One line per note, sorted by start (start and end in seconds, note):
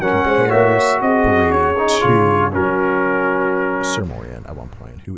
0.00 0.24 F#3
0.00 0.48 C#4
0.00 0.26 A#4
0.00 0.50 F#5
0.24 0.50 G#3
0.24 0.49 C5
0.48 1.01 A#3
0.48 1.74 F#4
0.48 1.00 C#5
0.48 1.00 E5
1.01 1.50 C4
1.01 2.51 G#4
1.01 1.51 D#5
1.50 2.01 C#4
1.50 2.52 C#5
1.77 2.00 D#4
2.00 2.54 C#3
2.00 2.51 F4
2.51 4.06 F#3
2.51 4.03 C#4
2.51 4.03 F#4
2.51 4.05 A#4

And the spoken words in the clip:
compares Bree to Sir Morien at one point, who